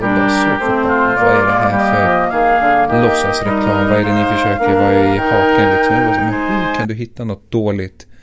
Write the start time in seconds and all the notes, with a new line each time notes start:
0.00 G3 D4 G4 A#4
0.59 A3 C4 C5
0.87 F4
1.15 A#3 D5
1.44 G#3
1.70 G3 G4 D#5
2.02 F3
2.29 D#3 G#4 F5
2.59 D3
2.87 D#3 G4 D#5
3.43 G3 D#4 A#4
4.00 G#3 C5 F5
4.58 A#3 D4 A#4
5.15 D#3 D#4 G5
6.29 G#3 C5 G#5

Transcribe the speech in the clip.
Och bara såg folk bara, vad är det här för låtsasreklam? Vad är det ni försöker, vad är i haken liksom? Jag bara så, men hur kan du hitta något dåligt